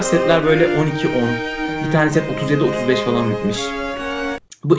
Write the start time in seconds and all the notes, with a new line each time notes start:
0.00 C4 G4 C5 D#5
0.42 D4 F4 A#4 F5
0.86 D#4 G5
1.68 D#3
2.06 G#3 C5
2.13 D#5
2.73 G#4
3.54 C#4 C#5 F5
3.96 A#3 C#4 F#5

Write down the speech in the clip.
setler böyle 12-10. Bir tane set 37-35 falan bitmiş. Bu